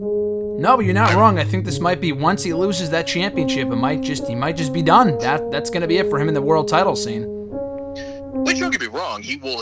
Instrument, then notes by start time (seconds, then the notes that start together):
tuba
0.00 G#3
0.82 G#2
1.67 C#3
2.49 C#4
3.33 C4
4.18 C#4
4.57 C4
5.00 A#3
5.83 G#3
7.52 C#4
8.32 C4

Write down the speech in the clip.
No, but you're not wrong. I think this might be once he loses that championship, it might just he might just be done. That that's going to be it for him in the world title scene. Which don't get me wrong, he will.